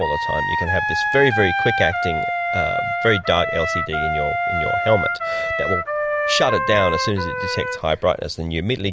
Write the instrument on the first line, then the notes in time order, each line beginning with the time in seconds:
trumpet
0.00 A#5
0.66 G#5
1.30 G5
1.92 F5
3.23 E5
3.91 F5
5.19 E5
5.86 D5
6.48 C5
7.16 B4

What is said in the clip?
all the time. You can have this very, very quick acting, uh, very dark LCD in your in your helmet that will shut it down as soon as it detects high brightness, and you immediately